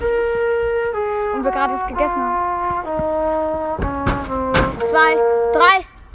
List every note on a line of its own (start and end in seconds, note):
0.00 0.93 A#4
0.93 1.41 G#4
1.43 1.90 F#4
1.94 2.84 F4
2.84 3.79 D#4
3.81 4.26 C#4
4.26 4.74 C4
4.77 5.71 A#3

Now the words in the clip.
und wir gerade das gegessen haben. Zwei, drei,